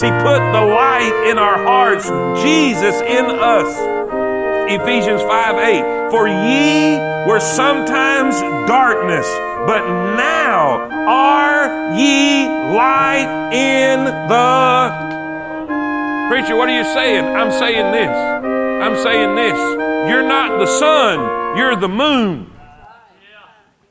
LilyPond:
<<
  \new Staff \with { instrumentName = "trumpet" } { \time 4/4 \tempo 4 = 88 ais'8 c''8 d''4 dis''4 f''4~ | f''2 dis''4 f''4~ | f''4 g''2. | f''4 dis''4 d''2 |
g''1~ | g''2. gis''4 | g''4 gis''4 g''8 f''8 dis''4 | f''4 g''4 f''8 dis''8 cis''4 | }
  \new Staff \with { instrumentName = "horn" } { \time 4/4 f'4 ais'2 a'4 | ais'4. gis'8 g'4 c''4 | ais'1~ | ais'4 c''4 ais'2~ |
ais'1~ | ais'1~ | ais'4 c''4 d''4 c''4~ | c''8 ais'4. c''4 ais'4 | }
  \new Staff \with { instrumentName = "trombone" } { \time 4/4 d'8 dis'8 f'4 g'4 c'4 | d'8 dis'8 f'8 d'8 dis'2 | d'4 dis'2. | f'1 |
dis'1~ | dis'2. f'4 | dis'2 d'4 g'4 | f'4 dis'4 c'4 f'4 | }
  \new Staff \with { instrumentName = "tuba" } { \time 4/4 ais,4 ais8 a8 g4 f4 | ais8 c'8 d'8 ais8 c'8 ais8 gis4 | ais4 dis2 dis'4 | d'4 a4 ais2 |
dis'2. dis4~ | dis2 dis'4 d'4 | dis'4 c'4 b4 c'4 | d'4 dis'4 a4 ais4 | }
>>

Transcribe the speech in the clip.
He put the light in our hearts, Jesus in us. Ephesians 5 8. For ye were sometimes darkness, but now are ye light in the Preacher, what are you saying? I'm saying this. I'm saying this. You're not the sun, you're the moon.